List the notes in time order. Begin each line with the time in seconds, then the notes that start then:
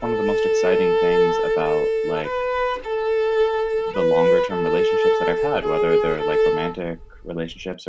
0.00 A4
2.23 B4
2.84 A4
3.93 B4
4.49 A4
5.61 G#4
6.18 A4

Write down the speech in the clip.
one of the most exciting things about like the longer term relationships that I've had, whether they're like romantic relationships